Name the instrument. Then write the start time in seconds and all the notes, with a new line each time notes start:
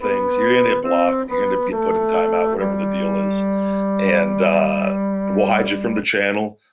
bassoon
0.00 B3
0.82 C4
1.28 B3
1.70 A3
2.58 G3